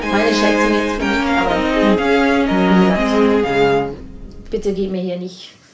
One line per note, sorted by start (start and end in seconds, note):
0.00 0.99 G#3
0.00 0.98 D#4
0.00 0.99 C5
0.00 0.98 G#5
0.98 1.50 A#3
0.98 1.46 C#4
0.98 1.72 A#4
0.98 1.25 G5
1.26 1.47 F5
1.47 1.98 C4
1.47 1.97 D#4
1.47 1.96 D#5
1.74 2.47 G#4
1.97 2.95 C#4
1.97 2.47 C#4
1.97 2.45 F5
2.45 2.95 F#3
2.45 2.94 A#4
2.45 3.42 D#5
2.94 3.44 G#3
2.94 3.43 C4
2.94 3.92 G#4
3.42 3.92 C#3
3.42 3.92 G#3
3.42 3.91 F5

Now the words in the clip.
Meine Schätzung jetzt für mich, aber mh, wie gesagt, bitte gib mir hier nicht,